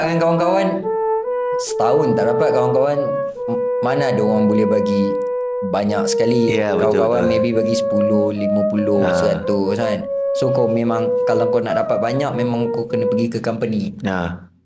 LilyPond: \new Staff \with { instrumentName = "horn" } { \time 4/4 \tempo 4 = 144 e'2 a'4 b'4 | a'2. cis''4 | b'1~ | b'2 ais'2 |
gis'4 c''4 cis''2 | dis''4 cis''4. c''8 ais'8 c''8 | cis''2 b'2 | e''8 dis''8 cis''8 b'8 ais'4 b'4 | }